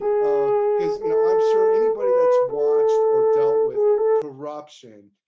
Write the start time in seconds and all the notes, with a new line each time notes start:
0.00 G#4
1.01 A4
1.98 B4
2.49 A4
3.73 G#4
3.97 A4